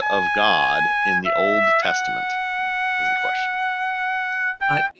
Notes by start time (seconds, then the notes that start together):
0.00 G#5
1.24 E5
1.82 F#5
4.59 G5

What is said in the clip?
of God in the Old Testament? Is the question. Uh,